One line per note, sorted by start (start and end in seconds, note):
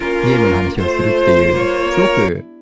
0.00 0.76 A#3
0.00 0.76 C#4
0.00 0.76 F4
0.00 0.74 A#4
0.76 1.50 A3
0.76 2.29 F4
0.76 1.54 C5
0.76 1.90 C5
1.50 2.27 A#3
1.50 2.29 C#5
1.90 2.29 A#4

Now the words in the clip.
ゲームの話をするっていう、すごく